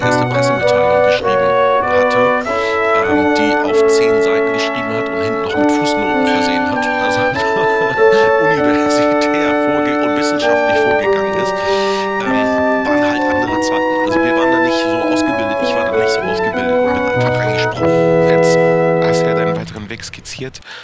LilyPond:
<<
  \new Staff \with { instrumentName = "trumpet" } { \time 4/4 \tempo 4 = 98 fis''2 cis''4 d''4 | e''4 fis''4 e''2~ | e''4 fis''2 g''4 | a''2 fis''2~ |
fis''4 g''4 ais''2 | a''2 ais''4 gis''8 a''8 | gis''2 fis''8 gis''16 a''16 fis''4~ | fis''4 e''2. | }
  \new Staff \with { instrumentName = "horn" } { \time 4/4 b'8 cis''8 d''4 cis''4 b'4 | a'1~ | a'2. b'4 | a'4 cis''4 d''2~ |
d''1 | dis''4 d''8 c''8 b'2~ | b'4 cis''4. a'8 b'4~ | b'8 a'8 gis'2. | }
  \new Staff \with { instrumentName = "trombone" } { \time 4/4 d'8 cis'8 b4 fis'2 | e'4 d'4 cis'2~ | cis'4 d'2. | e'4 a'2.~ |
a'4 d'4 g'2~ | g'4 fis'2 e'4~ | e'2.~ e'8 cis'8 | dis'4 b2. | }
  \new Staff \with { instrumentName = "tuba" } { \time 4/4 b,4 b4 ais4 b4 | cis'4 d'4 a2~ | a4 d'4 c'4 b4 | cis'4 a4 d'2~ |
d'4 ais8 a8 g8 fis8 g4 | c'4 d'4 dis'4 e'4~ | e'8 dis'8 cis'8 b8 a8 fis8 b4 | b,4 e2. | }
>>